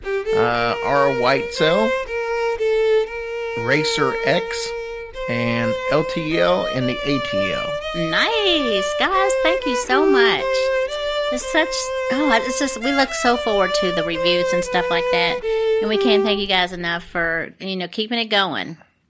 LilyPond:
\new Staff \with { instrumentName = "violin" } { \time 4/4 \tempo 4 = 117 g'8 a'8 ais'2 c''4 | ais'4 a'4 ais'2~ | ais'2 c''2~ | c''16 dis''4 d''2 dis''8.~ |
dis''16 d''4. c''4 b'8 g'8.~ | g'16 c''4 d''4 c''4.~ c''16~ | c''4 f''8 e''8 d''4. c''8~ | c''8 b'4. a'4 g'4 | }